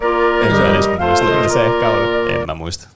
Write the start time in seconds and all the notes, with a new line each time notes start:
0.00 A#3 F4 A#4 D5
0.48 G3 G4 D#5
0.97 A3 F4 C5 F5
1.27 D#5
1.48 A#3 A#4 D5
1.97 A#2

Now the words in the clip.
Eikö en se edes muista. Oliko Kyllä se ehkä oli. En mä muista.